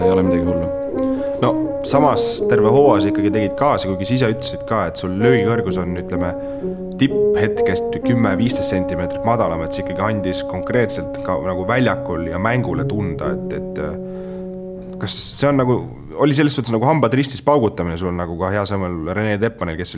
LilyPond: \new Staff \with { instrumentName = "tuba" } { \time 4/4 \tempo 4 = 127 ais8 c'8 cis'4 c'8 cis'8 dis'8 cis'8 | c'8 ais8 gis4 dis'4 cis'4~ | cis'2. ais4 | fis4 cis'4 fis4 gis4 |
ais4 c'4 cis'2~ | cis'1~ | cis'2. cis4 | fis1 | }